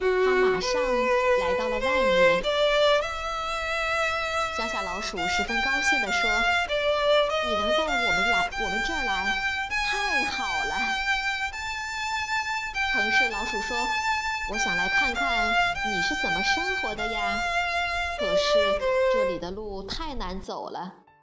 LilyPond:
\new Staff \with { instrumentName = "violin" } { \time 4/4 \tempo 4 = 99 fis'4 b'2 c''4 | d''4 e''2.~ | e''8 f''8 g''4 f''4 d''4 | dis''4 f''4 g''2 |
gis''4 g''2 a''4~ | a''4 g''4 a''2 | g''4 f''4 g''2 | f''2 d''4 c''4 | }